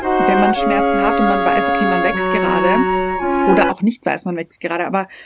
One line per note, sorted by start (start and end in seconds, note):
0.00 0.55 D#4
0.00 0.53 F#4
0.00 0.53 C5
0.00 0.55 F#5
0.53 1.60 C#4
0.53 2.13 G#4
0.53 3.45 C#5
0.53 2.14 F5
1.60 2.12 C#3
2.12 3.18 F#3
2.12 3.17 F#4
2.12 3.18 A#5
3.17 3.72 C#4
3.17 3.70 F4
3.17 3.71 G#5
3.46 3.72 B4